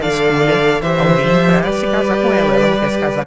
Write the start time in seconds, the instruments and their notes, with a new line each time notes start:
0.00 cello D3, viola A4, violin D5 F5
0.81 cello E3, viola G4, violin C5 E5
1.23 cello F3
1.62 cello G3, violin B4 D5